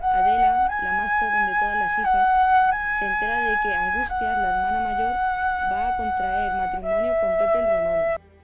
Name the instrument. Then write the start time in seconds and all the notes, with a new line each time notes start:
flute
0.00 F#5
0.68 G#5
2.04 F#5
2.71 G#5
4.08 F#5
6.82 E5